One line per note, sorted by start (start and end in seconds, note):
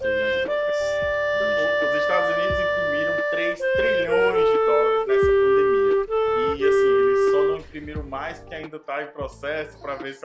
0.00 0.47 C5
0.47 3.57 D5
3.59 4.07 C5
4.07 4.32 A#4
4.32 5.06 A4
5.06 6.05 G4
6.07 6.56 A4
6.59 7.58 G4